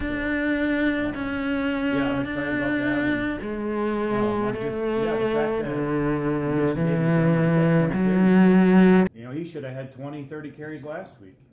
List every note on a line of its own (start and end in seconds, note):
0.00 1.13 D4
1.14 2.25 C#4
2.25 3.38 D4
3.41 4.54 G#3
4.54 5.64 A3
5.64 6.76 D3
6.76 7.89 E3
7.92 9.06 F#3